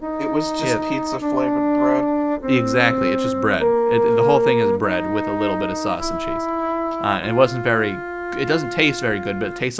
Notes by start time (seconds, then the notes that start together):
0.00 D#4
1.19 D4
2.41 C4
3.58 A#3
4.81 D#4
5.98 E4
7.22 F4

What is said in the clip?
It was just Yeah. pizza flavored bread. Exactly. It's just bread. It, the whole thing is bread with a little bit of sauce and cheese. Uh, and it wasn't very. It doesn't taste very good, but it tastes